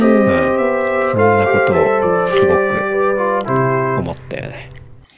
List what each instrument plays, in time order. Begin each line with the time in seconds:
0.00 tuba C4, trombone G4, horn C5, trumpet D#5
0.57 tuba B3, trumpet E5
1.15 tuba A3, trombone F4, trumpet F5
1.45 trombone G4
1.72 tuba G3, trombone A4, trumpet E5
2.01 tuba F3, trumpet D5
2.29 tuba G3, trombone G4
2.90 horn B4
3.17 trombone F4
3.44 tuba C3, trombone E4, horn G4, trumpet C5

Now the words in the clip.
うんそんなことをすごく思ったよね。